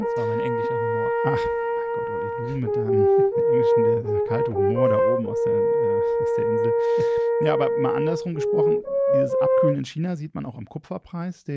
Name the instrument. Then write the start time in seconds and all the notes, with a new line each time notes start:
horn
0.00 A#4
2.63 G#4
2.85 G4
3.31 A#4
4.05 G#4
4.27 A#4
4.54 G4
4.74 C5
5.24 A#4
8.34 G#4
8.84 C#5
9.28 C5